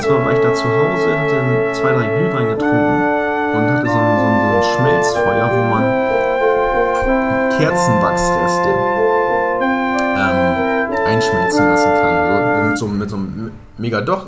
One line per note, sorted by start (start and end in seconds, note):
0.00 2.55 A3
0.00 2.58 C#4
0.00 3.84 A4
0.00 2.58 E5
2.56 4.15 D4
2.56 3.85 D4
2.56 3.84 F#5
3.84 5.76 F4
3.84 5.75 D5
3.84 5.12 A5
4.15 4.47 C4
4.49 4.81 A#3
4.82 5.14 A3
5.13 5.46 A#3
5.13 7.68 G5
5.48 5.76 G3
5.76 6.07 C4
5.76 6.39 E4
5.76 9.92 C5
6.09 6.39 A#3
6.39 6.71 A3
6.39 7.03 F4
6.73 7.04 A#3
7.04 7.68 C4
7.04 7.68 E4
7.68 8.63 F3
7.68 10.21 F4
7.68 9.60 A5
8.63 8.95 G3
8.96 9.28 A3
9.29 9.59 A#3
9.59 10.86 C4
9.59 10.87 G5
9.92 10.24 D5
10.21 11.49 E4
10.21 10.56 C5
10.56 10.87 A#4
10.88 11.50 C#4
10.88 12.80 A4
10.88 11.54 A5
11.50 12.78 D4
11.50 12.83 F5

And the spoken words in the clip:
zwar war ich da zu Hause, hatte zwei, drei Glühwein getrunken und hatte so ein, so ein, so ein Schmelzfeuer, wo man Kerzenwachsreste ähm, einschmelzen lassen kann. So, mit, so, mit so einem Megadoch